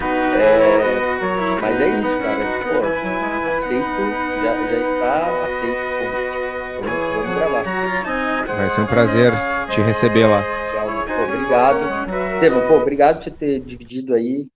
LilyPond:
<<
  \new Staff \with { instrumentName = "trumpet" } { \time 4/4 \tempo 4 = 149 b'4. cis''8 dis''4 cis''4 | b'4 fis''2 gis''4~ | gis''4 fis''2.~ | fis''4 dis''2.~ |
dis''4 gis''4 fis''8 gis''8 ais''4 | gis''4 fis''4 f''8 dis''8 f''4 | dis''2. cis''8 gis''8~ | gis''4 fis''4 e''4 dis''4 | }
  \new Staff \with { instrumentName = "flute" } { \time 4/4 fis'4 gis'8 ais'8 b'4 ais'4 | fis'4 b'2.~ | b'1~ | b'1~ |
b'4 cis''2. | dis''4 c''4 cis''8 c''8 cis''4 | c''2. cis''8 c''8 | cis''2 b'8 ais'8 b'4 | }
  \new Staff \with { instrumentName = "cello" } { \time 4/4 dis'4 e'4 fis'4. e'8 | dis'4. e'8 fis'8 dis'8 e'4~ | e'4 dis'2.~ | dis'4 fis'2.~ |
fis'4 gis'2 fis'8 f'8 | dis'4 gis'2.~ | gis'2.~ gis'8 fis'8 | gis'4 cis'4 fis'2 | }
  \new Staff \with { instrumentName = "bassoon" } { \time 4/4 b4 e4 b,4 fis4 | b,4 b8 cis'8 dis'8 b8 e8 fis8 | gis8 e8 b2.~ | b1~ |
b4 e4 f8 cis8 fis4 | c'4 gis4 cis'4 cis4 | gis2. e'8 dis'8 | cis'8 b8 ais8 gis8 fis4 b4 | }
>>